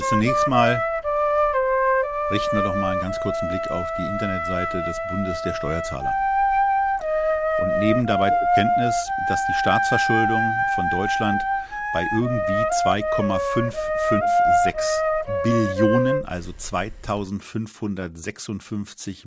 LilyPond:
\new Staff \with { instrumentName = "flute" } { \time 4/4 \tempo 4 = 118 c''8 d''8 e''4 d''4 c''4 | d''2 e''2~ | e''2.~ e''8. g''16~ | g''4.~ g''16 dis''2 f''16~ |
f''4.~ f''16 g''2~ g''16~ | g''2. gis''4 | dis''4 f''8 dis''8 cis''4 dis''4 | f''4 dis''4 cis''4 c''4 | }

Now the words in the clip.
zunächst mal richten wir doch mal einen ganz kurzen Blick auf die Internetseite des Bundes der Steuerzahler und nehmen dabei zur Kenntnis, dass die Staatsverschuldung von Deutschland bei irgendwie 2,556 Billionen, also 2556